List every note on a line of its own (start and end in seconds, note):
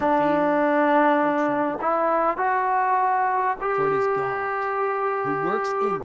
0.00 1.78 D4
1.81 2.37 E4
2.37 3.57 F#4
3.61 6.01 G4